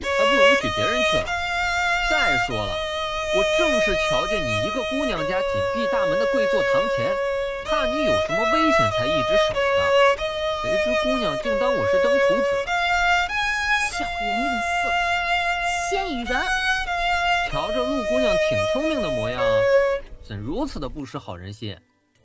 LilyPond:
\new Staff \with { instrumentName = "violin" } { \time 4/4 \tempo 4 = 96 cis''4 dis''4 f''2 | dis''1~ | dis''16 cis''2.~ cis''8.~ | cis''16 dis''4 e''4 dis''4 cis''8.~ |
cis''16 dis''2 cis''4.~ cis''16~ | cis''16 f''4 gis''4 f''4.~ f''16~ | f''2 fis''4 f''4 | dis''2. cis''4 | }